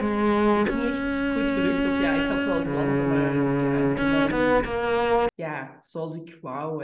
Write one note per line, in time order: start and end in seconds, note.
0.00 0.66 G#3
0.68 2.66 C#4
2.66 3.97 C#3
3.97 4.30 C#4
4.30 4.63 B3
4.64 5.29 A#3